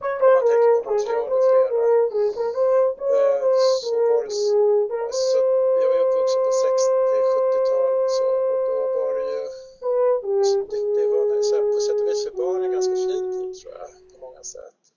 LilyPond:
\new Staff \with { instrumentName = "horn" } { \time 4/4 \tempo 4 = 141 cis''8 c''8 ais'4 gis'8 ais'8 c''4 | ais'4 gis'8 ais'8 c''4 cis''4 | c''4 ais'4 gis'4. ais'8 | c''1~ |
c''1~ | c''2. b'4 | g'4 gis'2.~ | gis'4 fis'2. | }